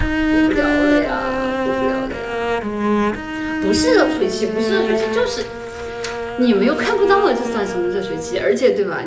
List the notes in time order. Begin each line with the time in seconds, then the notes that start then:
0.00 D#4
0.54 D4
1.03 C4
2.12 A#3
2.61 G#3
3.15 D#4
4.20 A3
5.25 A#3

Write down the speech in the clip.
播不了了呀，播不了了呀，不是热水器，不是热水器，就是你们又看不到了，这算什么热水器？而且对吧？